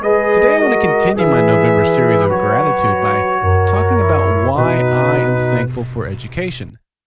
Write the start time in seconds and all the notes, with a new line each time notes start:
0.00 G#3 G#4 B4 D#5
0.59 F#4 A#4
1.15 E3 G#4 B4 E5
2.29 F#3 F#4 C#5
3.41 F#2 A#4
3.99 E4
4.53 B2 D#4 F#4 B4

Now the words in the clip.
Today, I want to continue my November series of gratitude by talking about why I am thankful for education.